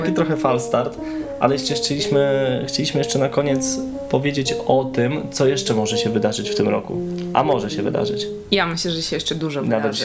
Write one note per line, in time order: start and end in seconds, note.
0.00 0.46 D#4
0.46 0.96 A#3
0.97 1.22 D#4
1.22 1.44 C#4
1.44 1.68 C4
1.68 1.93 A#3
1.97 2.45 G#3
2.45 2.93 C#4
2.93 3.42 A#3
3.45 3.92 C4
3.92 4.41 C#4
4.45 4.68 A#3
4.68 4.92 C4
4.92 5.42 C#4
5.43 5.65 G3
5.65 5.90 A3
5.90 6.39 A#3
6.43 6.67 G#3
6.67 6.90 F#3
6.90 7.39 F3
7.44 7.67 G3
7.67 7.91 D#3
7.91 8.41 G#3